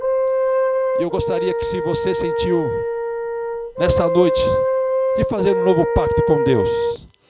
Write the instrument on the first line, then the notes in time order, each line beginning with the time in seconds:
horn
0.00 C5
1.10 A#4
3.75 C5
5.36 A#4